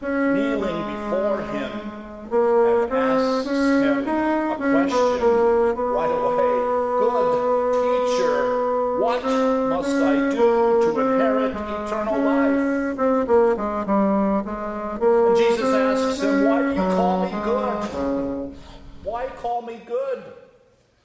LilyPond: \new Staff \with { instrumentName = "bassoon" } { \time 4/4 \tempo 4 = 104 cis'4 gis2. | ais4 c'4 cis'4 dis'4 | cis'8 b8 ais4 b2~ | b1 |
c'4 cis'4 ais4 c'4 | gis4 cis'4. c'8 ais8 gis8 | g4 gis4 ais4 c'4 | cis'4 fis4 gis4 cis4 | }